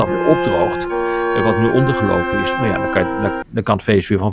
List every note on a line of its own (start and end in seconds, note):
0.00 0.88 F3
0.00 2.57 F4
0.00 0.86 C5
0.00 0.87 G#5
0.88 1.73 A#3
0.88 1.74 C#5
0.88 3.42 G5
1.73 3.42 C4
1.73 3.02 C5
2.57 3.42 E4
3.02 3.42 A#4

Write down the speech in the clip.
dan weer opdroogt, wat nu ondergelopen is, nou ja, dan kan, dan, dan kan het feest weer van